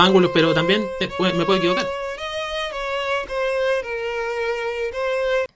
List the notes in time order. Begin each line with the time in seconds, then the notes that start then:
0.00 C5
1.09 C#5
2.17 D#5
2.71 C#5
3.28 C5
3.82 A#4
4.92 C5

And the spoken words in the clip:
ángulos, pero también me puedo equivocar.